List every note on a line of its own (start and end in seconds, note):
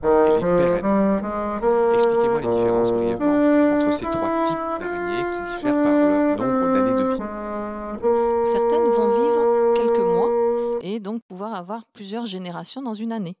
0.02 0.40 D#3
0.40 0.80 F3
0.81 1.21 G3
1.21 1.60 G#3
1.60 2.40 A#3
2.41 3.19 A#2
3.19 3.99 D4
4.03 4.80 E4
4.80 5.60 F4
5.62 6.38 D4
6.38 7.17 C4
7.17 7.97 G#3
8.01 10.81 A#3